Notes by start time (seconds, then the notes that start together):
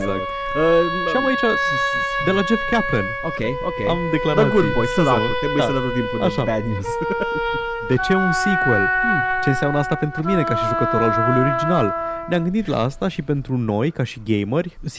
0.00 C#5
3.42 B4
6.83 A#4
7.96 F#4
10.22 E4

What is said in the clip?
exact. Uh, Și am aici de la Jeff Kaplan. Ok, ok. Am declarații. The good boy, Scuză-mă. săracul, trebuie Da. să dea tot timpul de Așa. bad news. De ce un sequel? Hmm. Ce înseamnă asta pentru mine ca și jucător al jocului original? Ne-am gândit la asta și pentru noi, ca și gameri,